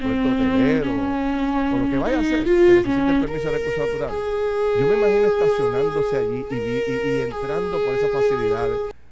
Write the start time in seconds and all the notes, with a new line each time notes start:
0.00 C4
0.81 C#4
2.06 D#4
2.45 F4
2.84 C#4
3.27 A#4
4.08 G#4
6.50 A#4
7.31 G#4